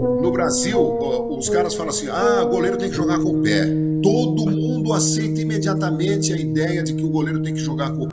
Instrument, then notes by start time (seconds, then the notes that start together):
tuba
0.00 B3
0.71 A#3
1.45 G#3
2.18 A#3
2.94 D#3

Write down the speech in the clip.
No Brasil, os caras falam assim: ah, goleiro tem que jogar com o pé. Todo mundo aceita imediatamente a ideia de que o goleiro tem que jogar com o